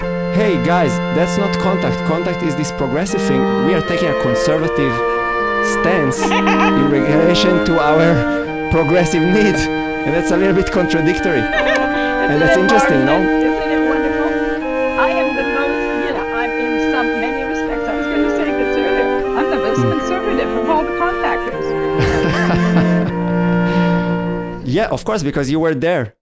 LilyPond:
<<
  \new Staff \with { instrumentName = "oboe" } { \time 4/4 \tempo 4 = 78 f''1 | dis''2 d''2 | dis''4 f''2 g''4~ | g''4. f''8 g''2~ |
g''2. gis''4~ | gis''4 g''2 f''4 | g''4 dis''2 d''4 | c''2 ais'2 | }
  \new Staff \with { instrumentName = "horn" } { \time 4/4 c''1 | ais'4 c''4 ais'2~ | ais'4 c''4 ais'2~ | ais'2. d''4 |
c''4 ais'2 c''4 | ais'2.~ ais'8 gis'8 | g'2 f'2 | g'4 f'8 dis'8 d'2 | }
  \new Staff \with { instrumentName = "cello" } { \time 4/4 a'1 | g'4 f'2. | dis'2 d'4 dis'4~ | dis'2. d'4 |
dis'1 | f'4 dis'2 d'4~ | d'4 c'2 ais4~ | ais4 a4 f2 | }
  \new Staff \with { instrumentName = "cello" } { \time 4/4 f1 | g4 a4 ais4 gis4 | g4 gis4 ais4 dis4~ | dis4 dis'4. d'8 c'8 b8 |
c'8 d'8 dis'4 d'4 c'4 | d'4 dis'2 ais4 | b4 c'4 a4 ais4 | dis4 f4 ais,2 | }
>>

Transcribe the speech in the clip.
hey guys that's not contact contact is this progressive thing we are taking a conservative stance in relation to our progressive needs. And that's a little bit contradictory. and that's interesting, no? Isn't it wonderful? I am the most, yeah, I'm in some many respects. I was going to say this earlier. I'm the most mm. conservative of all the contactors. yeah, of course, because you were there.